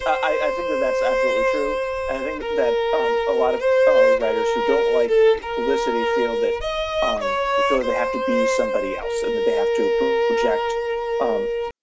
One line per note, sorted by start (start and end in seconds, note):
0.00 2.39 C5
2.40 3.60 A#4
3.60 4.20 C5
4.21 5.08 A#4
5.08 5.38 A4
5.42 6.60 A#4
6.60 7.20 D#5
7.20 7.80 C#5
7.82 9.01 C5
9.01 11.71 A#4